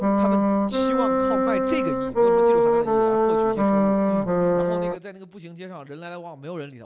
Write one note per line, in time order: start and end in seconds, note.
0.00 0.70 G3
0.70 2.11 C4
2.14 2.84 A#3
2.84 3.55 A3
3.55 4.25 G3
4.25 4.95 F3